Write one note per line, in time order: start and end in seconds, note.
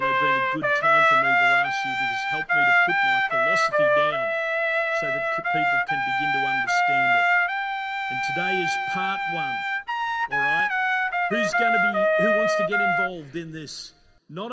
0.00 0.60 C5
0.61 0.82 D5
0.82 1.23 E5
1.23 1.64 F5
1.64 2.46 G5
2.48 2.88 F5
2.88 3.29 G5
3.30 3.71 E5
3.71 4.11 D5
4.11 5.44 E5
5.44 5.85 F5
5.87 6.66 G5
6.66 7.48 F5
7.48 9.84 G5
9.86 10.28 A#5
10.30 10.69 G#5
10.69 11.10 F#5
11.11 11.30 F5
11.30 11.50 D#5
11.52 11.93 F5
11.93 12.71 D#5
12.71 13.12 F5